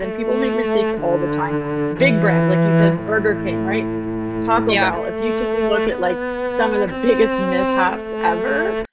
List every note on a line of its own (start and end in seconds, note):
0.00 0.97 A3
0.97 1.95 D3
1.99 2.96 E3
2.96 4.93 A2
4.94 5.90 A3
5.90 6.88 B3
6.89 7.86 C4
7.86 8.85 A3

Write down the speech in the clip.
And people make mistakes all the time. Big brands, like you said, Burger King, right? Taco yeah. Bell. If you take a look at like some of the biggest mishaps ever,